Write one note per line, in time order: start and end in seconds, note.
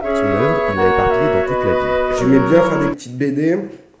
0.00 0.37 C#4
0.00 0.75 G#4
0.00 1.49 C#5
0.00 0.73 E5
0.37 0.73 B3
0.75 1.45 A#3
0.75 2.58 F#4
0.75 1.10 F#5
1.10 1.46 E5
1.45 2.18 B3
1.45 2.16 B4
1.45 2.20 D#5
2.16 2.93 F#3
2.16 2.89 A#4
2.16 2.93 C#5
2.58 2.94 E4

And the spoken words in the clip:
Son œuvre, il l'a éparpillée dans toute la ville. J'aimais bien faire des petites BD,